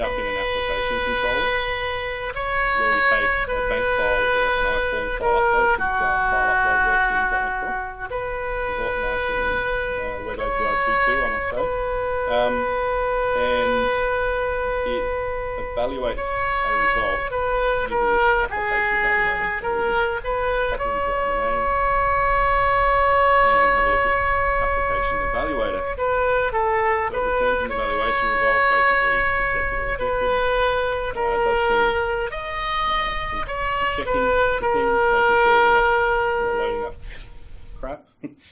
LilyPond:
\new Staff \with { instrumentName = "oboe" } { \time 4/4 \tempo 4 = 52 b'2 cis''4 b'4~ | b'8 ais'8 fis'2 b'4~ | b'4 cis''4 b'2~ | b'2 cis''4 b'8 ais'8 |
gis'4 ais'8 b'8 cis''2~ | cis''2~ cis''8 b'8 a'8 b'8 | cis''2 b'4 ais'4 | dis''4 cis''8 b'8 ais'2 | }